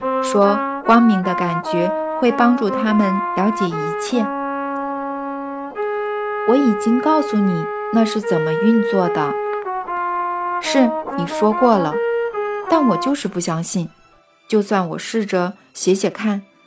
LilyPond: \new Staff \with { instrumentName = "trombone" } { \time 4/4 \tempo 4 = 146 c'4 cis'4 fis'4 f'4 | dis'4. cis'4 c'8 f'4~ | f'4 gis'4 cis'2~ | cis'2 gis'2~ |
gis'1 | ais'2 gis'4. fis'8 | f'2 dis'4 cis'8 dis'8 | f'8 cis'8 ais'4 gis'8. fis'16 f'4 | }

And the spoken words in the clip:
说光明的感觉会帮助他们了解一切。我已经告诉你那是怎么运作的。是你说过了，但我就是不相信。就算我试着写写看，